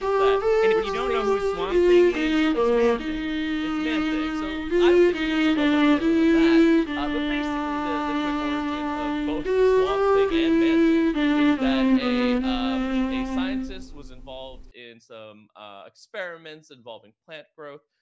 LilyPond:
\new Staff \with { instrumentName = "viola" } { \time 4/4 \tempo 4 = 140 g'4 a'4 g'2 | f'4 dis'4 ais4 dis'4~ | dis'2. f'4 | dis'4 d'4 e'2 |
d'1~ | d'2 fis'4 g'4 | e'2 d'4 c'4 | b4 c'2. | }